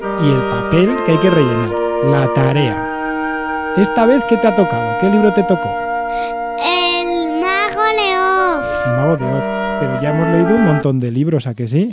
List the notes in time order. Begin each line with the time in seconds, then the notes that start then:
0.00 G3 G4 A#4 D#5
0.85 A3 F4 C5
1.67 A#3 A#4 D5
2.52 D#3 D#4 G5
4.16 A#3 D4 F5
8.35 F4 D5
9.18 G3 A#4 E5
10.01 A3 C#4 A4
10.44 G4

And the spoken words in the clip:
y el papel que hay que rellenar. La tarea. Esta vez, ¿qué te ha tocado? ¿Qué libro te tocó? El mago Leof. El mago de Oz. Pero ya hemos leído un montón de libros, ¿a que sí?